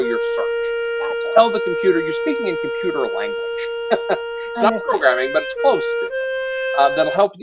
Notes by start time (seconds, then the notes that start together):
0.00 A#4
5.00 C5
5.55 A#4
6.09 C5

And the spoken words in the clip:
your search. Gotcha. Tell the computer you're speaking in computer language. it's not programming, but it's close to it. Uh, that'll help